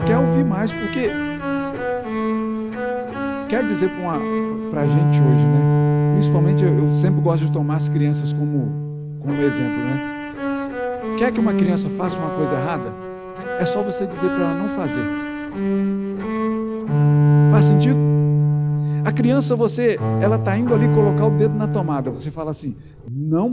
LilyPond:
\new Staff \with { instrumentName = "double bass" } { \time 4/4 \tempo 4 = 87 e4 e'8 d'8 cis'8 b8 a4 | b8 cis'8 d'4 a4 d4~ | d1~ | d4. d'4. cis'8 b8 |
a8 g4 fis2 b8~ | b8 cis'4 d'4 g4 a8~ | a8 d2.~ d8~ | d4 a,4 d2 | }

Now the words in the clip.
quer ouvir mais, porque quer dizer para a gente hoje, né? Principalmente, eu sempre gosto de tomar as crianças como, como exemplo, né? Quer que uma criança faça uma coisa errada? É só você dizer para ela não fazer. Faz sentido? A criança, você, ela está indo ali colocar o dedo na tomada. Você fala assim: não